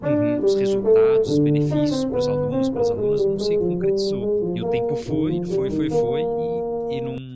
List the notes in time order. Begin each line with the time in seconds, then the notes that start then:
0.02 D4
0.41 G3
0.83 A3
1.27 D3
1.70 D4
1.90 C4
2.12 B3
2.51 C4
2.74 A#3
2.96 G#3
3.17 G3
3.39 G#3
3.59 F3
3.80 G3
4.20 G#3
4.41 F3
4.62 A#3
5.08 D#3
5.28 F3
5.50 G3
5.68 D#3
5.91 A#3